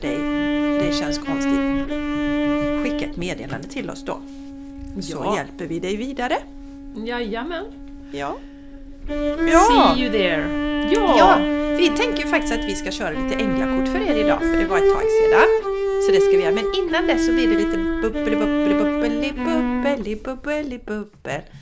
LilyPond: \new Staff \with { instrumentName = "viola" } { \time 4/4 \tempo 4 = 96 d'2 cis'4 d'4~ | d'4 cis'2.~ | cis'1~ | cis'2~ cis'8 d'8 e'8 cis'8 |
d'1~ | d'4 c'4. d'8 e'8 g'8 | a'4 g'2 e'4~ | e'4 d'2 b4 | }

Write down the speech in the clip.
dig. Det känns konstigt. Skicka ett meddelande till oss då. Så Ja. hjälper vi dig vidare. Jajamän. Ja. See you there. Ja! Ja, vi tänker faktiskt att vi ska köra lite änglakort för er idag, för det var ett tag sedan. Så det ska vi göra. Men innan det så blir det lite bubbeli bubbeli bubbeli bubbeli bubbeli bubbel.